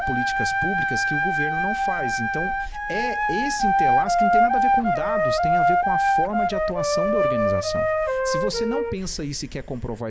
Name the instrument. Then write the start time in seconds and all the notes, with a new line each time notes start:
flute
0.00 G5
2.72 G#5
3.60 G5
4.05 F5
4.48 G5
4.83 F5
4.94 D#5
5.37 F5
5.82 G5
6.32 F5
6.50 D#5
6.74 D5
7.62 D#5
8.06 C5
8.52 A#4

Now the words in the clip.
políticas públicas que o governo não faz. Então, é esse interlace que não tem nada a ver com dados, tem a ver com a forma de atuação da organização. Se você não pensa isso e quer comprovar